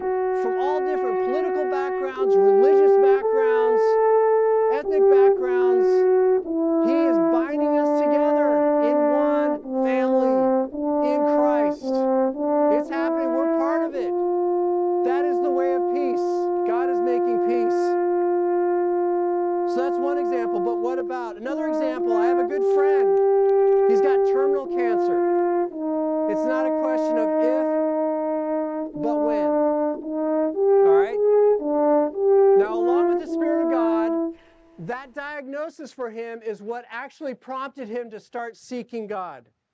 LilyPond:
\new Staff \with { instrumentName = "horn" } { \time 4/4 \tempo 4 = 56 fis'2 g'4 a'4~ | a'8 g'8 fis'4 e'4 d'4~ | d'4 c'4 d'4 c'8 d'8 | e'4 f'2.~ |
f'1 | dis'8 f'8 g'2 f'4 | dis'2. d'4 | dis'8 g'8 gis'8 d'8 g'8 f'8 e'4 | }